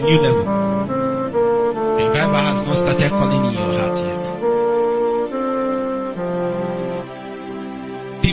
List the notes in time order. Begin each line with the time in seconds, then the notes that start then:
0.00 A#3
0.44 G3
0.87 C4
1.32 A#3
1.73 A3
2.19 G3
2.67 F3
3.08 G3
3.53 F3
4.40 A#3
5.30 C4
6.15 F3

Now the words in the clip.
new level. Revival has not started calling in your heart yet. The